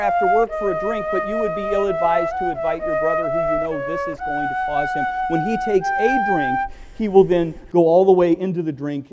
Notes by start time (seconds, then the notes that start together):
0.00 F5
0.48 D#5
1.86 E5
2.31 F#5
2.54 E5
2.79 D#5
3.22 E5
3.69 C#5
4.18 F#5
5.79 G5